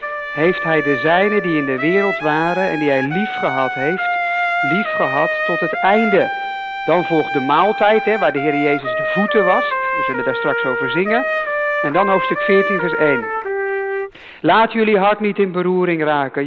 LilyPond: \new Staff \with { instrumentName = "trumpet" } { \time 4/4 \tempo 4 = 136 d''1 | e''4 gis''2 fis''4~ | fis''4 f''2 dis''4~ | dis''4 f''4 g''2~ |
g''2. f''4 | dis''4 d''4 c''4 ais'4~ | ais'4 dis''4 d''4 c''4 | d''4 ais'4 a'8 g'4. | }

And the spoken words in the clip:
heeft hij de zijnen die in de wereld waren en die hij lief gehad heeft, lief gehad tot het einde. Dan volgt de maaltijd, hè, waar de Heer Jezus de voeten wast. We zullen daar straks over zingen. En dan hoofdstuk 14, vers 1. Laat jullie hart niet in beroering raken.